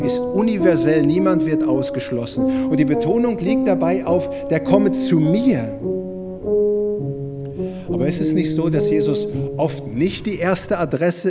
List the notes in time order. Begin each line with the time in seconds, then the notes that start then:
0.00 B3
0.59 E4
1.16 D#4
1.73 C#4
2.36 C4
2.92 A#3
3.46 C4
4.07 C#4
4.65 C4
5.22 C#4
5.82 F#3
6.44 G#3
6.98 C#3
7.56 F#3
7.88 F3
8.16 D#3
8.73 G#3
9.33 C#3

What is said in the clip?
ist universell, niemand wird ausgeschlossen. Und die Betonung liegt dabei auf, der komme zu mir. Aber ist es nicht so, dass Jesus oft nicht die erste Adresse